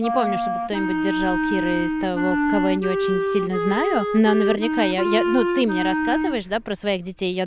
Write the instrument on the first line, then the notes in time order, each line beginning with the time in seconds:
clarinet
0.00 A#3
0.71 D#4
2.12 D4
2.80 G4
3.49 G#4
4.24 G4
4.58 D#4
4.95 F4
5.65 D#4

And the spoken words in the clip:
не помню, чтобы кто-нибудь держал Киры из того, кого я не очень сильно знаю, но наверняка я, я ну, ты мне рассказываешь, да, про своих детей, я